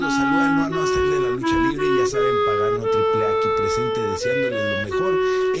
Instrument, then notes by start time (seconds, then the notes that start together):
clarinet
0.00 C#4
0.68 F#4
1.39 E4
1.74 F#4
2.10 G#4
2.81 A4
4.21 B4
4.51 C#5
4.88 F#4